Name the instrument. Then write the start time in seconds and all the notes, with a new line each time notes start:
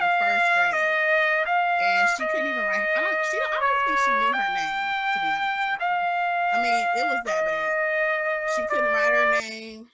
trumpet
0.00 F5
0.72 D#5
1.46 F5
2.19 D#5
3.60 C#5
4.33 G5
5.79 F5
7.26 D#5
8.69 D5